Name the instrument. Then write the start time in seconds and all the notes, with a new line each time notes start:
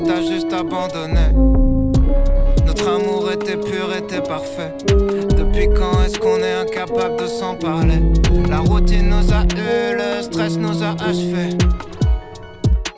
tuba
0.00 E4
0.68 C#4
1.34 C4
2.06 C#4
2.73 G#3
4.13 C#4
4.83 G3
5.51 G#3
6.19 A3
6.89 A#3
7.58 E3
8.28 F3
9.64 A#3
10.30 E3
11.03 F3